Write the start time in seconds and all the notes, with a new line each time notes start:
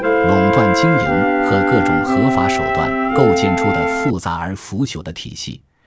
0.00 A3 E4 C5 F5
1.05 B3 D4 G4
2.06 C4 E5
3.10 A3 A4 F5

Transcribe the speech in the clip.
垄断经营和各种合法手段构建出的复杂而腐朽的体系，